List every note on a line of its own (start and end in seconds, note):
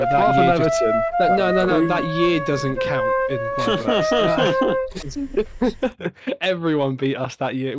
0.00 0.55 F5
0.56 1.11 E5
1.11 1.37 F5
1.37 1.64 D#5
1.65 2.74 C#5
2.75 3.28 C5
3.28 3.82 C#5
3.84 4.36 D#5
4.36 4.91 C5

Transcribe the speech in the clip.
that Apart from Everton. Just, that, no, no, no. That year doesn't count in my books. everyone beat us that year.